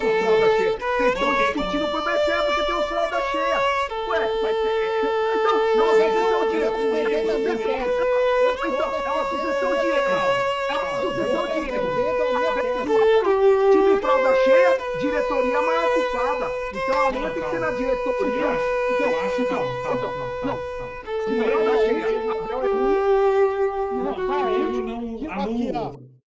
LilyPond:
\new Staff \with { instrumentName = "violin" } { \time 4/4 \tempo 4 = 77 a'4 b'8 cis''8 d''2 | cis''4 a'2.~ | a'2 b'4 cis''4~ | cis''2. b'4~ |
b'8 a'8 g'4 c''4 b'4~ | b'4. c''8 b'2~ | b'2. a'4~ | a'4 g'2 fis'4 | }